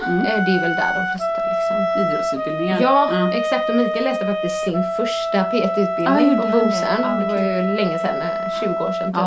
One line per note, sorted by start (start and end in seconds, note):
0.00 1.18 F#5
1.18 2.35 E5
2.35 4.71 D#5
4.71 9.12 E5